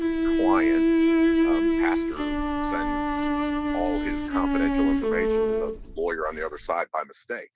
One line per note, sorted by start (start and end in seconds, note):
0.00 2.14 E4
2.17 4.31 D4
4.31 5.02 C#4
5.02 5.73 A3